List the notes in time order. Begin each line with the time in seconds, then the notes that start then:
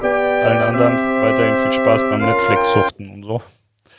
0.00 B3 G4 D5 G5
0.72 C4 C5 E5
2.19 C#4 F4 A#4 F5
2.55 G5